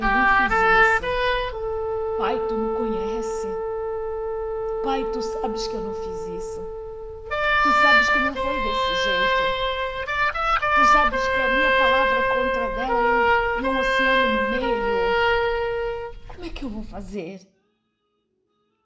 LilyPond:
\new Staff \with { instrumentName = "oboe" } { \time 4/4 \tempo 4 = 119 g'4 a'4 b'4 a'4~ | a'1~ | a'1~ | a'2~ a'8 d''4.~ |
d''8 c''2.~ c''8 | d''8 e''8 d''4 c''2~ | c''4. ais'4. c''4~ | c''4 ais'2. | }